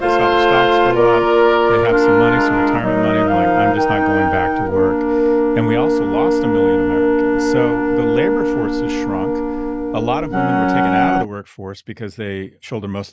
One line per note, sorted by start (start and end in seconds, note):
0.00 0.95 A3
0.00 1.88 F4
0.00 0.94 C5
0.00 0.94 F5
0.94 2.33 A#3
0.94 1.88 A#4
0.94 1.86 D5
1.86 2.81 D4
1.86 2.83 F4
1.86 2.80 A#4
2.33 2.80 G#3
2.81 3.28 F#3
2.81 4.68 D#4
2.81 11.25 A#4
2.81 3.27 D#5
3.27 3.76 F3
3.27 3.74 F5
3.76 4.65 D#3
3.76 4.68 G5
4.65 10.28 A#3
4.65 10.30 D4
4.65 10.29 F5
10.29 11.25 F#3
10.29 11.24 C#4
10.29 11.23 F#5